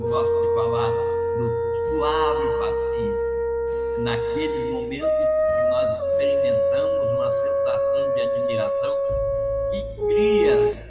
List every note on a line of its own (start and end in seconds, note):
0.00 5.00 A#4
5.00 5.99 D#5
5.99 9.97 C#5
9.97 10.72 G#4